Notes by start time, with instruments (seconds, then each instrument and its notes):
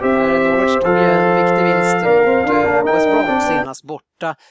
0.00 tuba C4, trombone G4, horn C5, trumpet E5
0.84 tuba F3, trombone A4, trumpet F5
2.03 tuba A#3, trombone A#4, horn D5
2.25 tuba C4, horn C5
2.43 tuba D4, trombone F4, horn A#4
2.64 tuba A#3, trombone D4
2.84 tuba D#4, trombone D#4, trumpet G5
3.04 tuba D4
3.24 tuba C4, trombone D4, horn D5
3.45 tuba B3